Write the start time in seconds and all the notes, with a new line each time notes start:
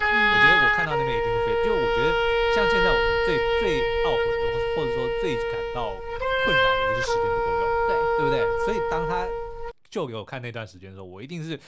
0.00 G#4
0.90 A#4
6.20 C5
7.07 A#4